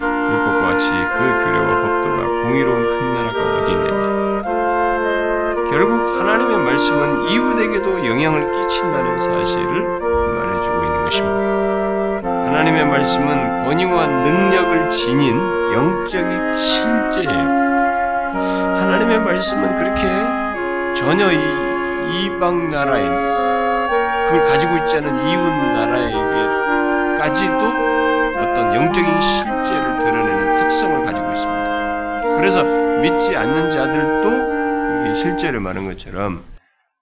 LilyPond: <<
  \new Staff \with { instrumentName = "flute" } { \time 4/4 \tempo 4 = 54 ais'4 c''4 d''4 dis''4 | f''8 dis''8 d''2 c''4~ | c''4 d''4 e''4 f''4~ | f''4. cis''4 dis''4 f''8~ |
f''8 dis''2 cis''4.~ | cis''8 f''4 g''4 gis''4 g''8~ | g''4. f''8 gis''8 g''4. | f''2 g''2 | }
  \new Staff \with { instrumentName = "oboe" } { \time 4/4 f'2 ais'2 | c''4 ais'2~ ais'8 a'8~ | a'4 ais'2 a'4~ | a'8 c''4 ais'4 gis'8 fis'8 f'8~ |
f'8 ais'4 gis'2~ gis'8~ | gis'8 cis''2 c''4 ais'8~ | ais'8 c''4. d''8 dis''8 g'4 | c''4 ais'2. | }
  \new Staff \with { instrumentName = "clarinet" } { \time 4/4 d'4 f'2 g'4 | f'1~ | f'2 g'4 c'4~ | c'8 f'2 dis'4 cis'8~ |
cis'4. c'4 f'4.~ | f'8 gis'4 ais'4 dis'8 f'8 g'8 | f'8 dis'4 f'4 dis'4.~ | dis'4 d'4 dis'4 d'4 | }
  \new Staff \with { instrumentName = "bassoon" } { \time 4/4 ais4 a4 ais4 a8 g8 | a4 ais8 c'8 d'8 dis'8 f'4 | f4 ais4 g4 f4~ | f8 a4 ais4 c'4 cis'8~ |
cis'8 fis4 gis4 cis4.~ | cis8 cis'8 c'8 ais4 c'8 d'8 dis'8 | d'8 c'8 ais8 gis8 g8 c'8 ais4 | gis4 ais4 dis2 | }
>>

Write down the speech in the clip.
율법과 같이 그 규례와 법도가 공의로운 큰 나라가 어디 있느냐. 결국 하나님의 말씀은 이웃에게도 영향을 끼친다는 사실을 말해주고 있는 것입니다. 하나님의 말씀은 권위와 능력을 지닌 영적인 실제예요. 하나님의 말씀은 그렇게 전혀 이 이방 나라에 그걸 가지고 있지 않은 이웃 나라에게까지도 어떤 영적인 실제를 드러내는 특성을 가지고 있습니다. 그래서 믿지 않는 자들도 이게 실제를 말한 것처럼